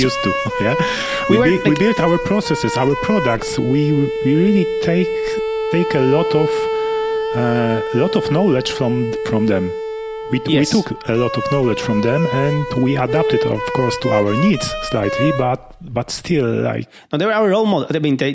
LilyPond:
\new Staff \with { instrumentName = "violin" } { \time 4/4 \tempo 4 = 124 cis''4 b'4 cis''4 b'4~ | b'4 ais'4 b'4 a'4~ | a'1~ | a'1~ |
a'1~ | a'2. cis''4 | b'2. a'4 | b'4 c''8 cis''8 dis''4 cis''4 | }